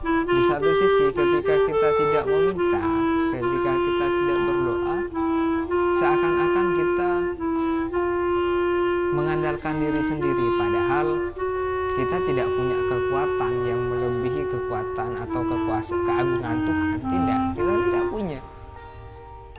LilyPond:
\new Staff \with { instrumentName = "clarinet" } { \time 4/4 \tempo 4 = 106 e'8 f'8 g'4 f'8 g'8 a'4 | g'8 f'8 e'4 f'2~ | f'4 e'4 f'2~ | f'4 e'4 f'2~ |
f'4 dis'4 f'2 | fis'1~ | fis'2. e'4 | f'4 dis'4 c'4 f'4 | }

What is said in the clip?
di satu sisi ketika kita tidak meminta ketika kita tidak berdoa seakan-akan kita mengandalkan diri sendiri padahal kita tidak punya kekuatan yang melebihi kekuatan atau kekuasa keagungan Tuhan tidak kita tidak punya